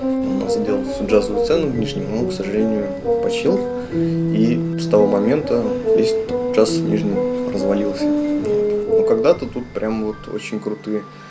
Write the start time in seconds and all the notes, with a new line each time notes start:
0.00 C4
0.45 A#3
0.67 C4
0.86 C#4
1.08 B3
1.32 A#3
1.52 F#3
1.74 C#3
2.19 F#3
2.58 C#4
3.04 A#3
3.45 B3
3.91 E3
4.97 B3
5.42 C#4
5.61 B3
5.83 A3
6.28 B3
6.66 E3
7.12 B3
7.57 C#4
7.98 D4
8.41 G#3
8.87 A3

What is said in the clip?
Он у нас сделал всю джазовую сцену в Нижнем, но, к сожалению, почил. И с того момента весь джаз в Нижнем развалился. Но когда-то тут прям вот очень крутые